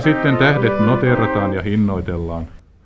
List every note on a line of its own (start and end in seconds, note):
0.00 0.54 C4
0.00 0.26 D#4
0.00 0.27 G4
0.00 0.51 D#5
0.27 0.53 F4
0.27 0.52 A4
0.51 1.07 G3
0.51 0.77 G4
0.51 1.04 B4
0.51 1.04 D5
0.77 1.03 F4
1.04 1.59 C3
1.04 1.56 D#4
1.04 1.56 G4
1.04 1.57 C5